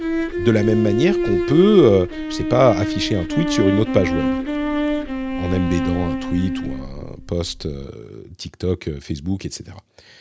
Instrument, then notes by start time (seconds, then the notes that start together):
viola
0.00 E4
0.31 F4
2.10 D#4
3.29 D4
3.85 C4
4.46 D4
5.06 C4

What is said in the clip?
de la même manière qu'on peut, euh, je sais pas, afficher un tweet sur une autre page web en embedant un tweet ou un post euh, TikTok, euh, Facebook, etc.